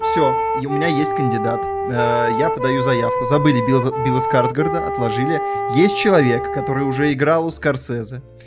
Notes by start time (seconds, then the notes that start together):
0.00 A4
0.65 G4
1.94 A4
2.57 B4
3.89 A4
4.54 G4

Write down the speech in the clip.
Все, у меня есть кандидат. Э, я подаю заявку. Забыли Билла, Билла Скарсгарда, отложили. Есть человек, который уже играл у Скорсезе,